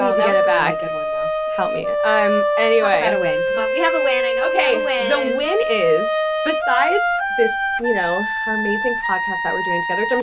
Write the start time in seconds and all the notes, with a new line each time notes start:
0.00 D5
0.64 D#5
1.82 D5
3.02 C5
5.42 D#5
6.62 F5
7.19 G5
7.83 A5
9.02 A#5